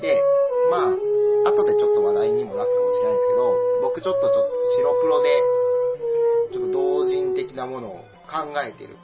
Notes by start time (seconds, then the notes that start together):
0.00 C#5
0.49 B4
0.74 F#4
0.96 G#4
2.50 B4
4.01 C#5
4.48 B4
5.99 A#4
6.50 F#4